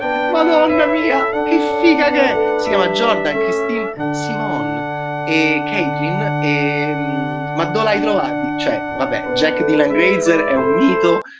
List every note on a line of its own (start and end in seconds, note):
0.00 0.67 B3
0.00 0.66 D4
0.00 0.99 B4
0.00 0.34 G5
0.35 0.68 F#5
0.67 1.32 C#4
0.67 1.32 E4
0.67 1.32 E5
0.99 1.98 A4
1.32 3.29 D4
1.32 1.65 D4
1.32 2.64 F#5
1.66 1.98 C#4
1.98 2.30 B3
1.98 3.30 B4
2.33 2.66 A3
2.65 3.32 G3
2.65 3.97 E5
3.29 3.96 A3
3.29 3.95 C#4
3.29 9.22 A4
3.95 7.92 D3
3.95 9.88 D4
3.95 9.89 F#5
7.93 8.92 D4
8.93 9.26 C#4
9.22 9.57 B3
9.22 10.54 B4
9.57 9.86 A3
9.86 10.52 G#3
9.86 10.22 E5
9.93 11.22 E4
10.24 10.56 D5
10.56 11.22 A3
10.56 11.22 A4
10.56 11.22 C5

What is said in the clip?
Madonna mia, che figa che è! Si chiama Jordan Christine Simone e Caitlin. E, mm, ma dove l'hai trovati? Cioè, vabbè, Jack Dylan Grazer è un mito